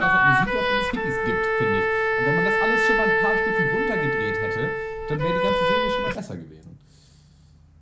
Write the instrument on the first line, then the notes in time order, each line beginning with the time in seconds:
oboe
0.00 F#4
0.46 B4
0.95 A4
5.19 B4